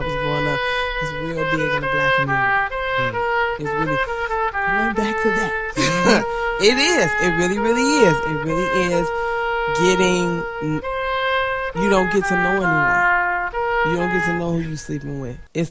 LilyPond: \new Staff \with { instrumentName = "oboe" } { \time 4/4 \tempo 4 = 133 b'2. c''8 b'8 | c''4 g'4 c''4 ais'4 | a'8 c''8 ais'8 a'8 g'4 a'4~ | a'8. c''4 ais'4 gis'4~ gis'16~ |
gis'8. ais'2 c''4 ais'16~ | ais'1 | c''2 ais'8 gis'8 g'4 | f'2 ais'4 gis'4 | }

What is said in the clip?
was growing up, is real big in the black community. Mm. It's really going back to that. it is. It really, really is. It really is getting. You don't get to know anyone. You don't get to know who you sleeping with. It's